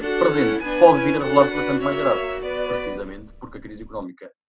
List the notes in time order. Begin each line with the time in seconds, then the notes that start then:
0.00 D4 F#4 A4 F#5
0.29 C#4 E4
0.59 B3 D4 B4 G#5
0.90 C#4 E4
1.19 D4 F#4 A4 F#5
1.51 B4
1.79 A#3 C#5 E5
2.41 B3 B4 D5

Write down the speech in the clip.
presente pode vir a revelar-se bastante mais grave, precisamente porque a crise económica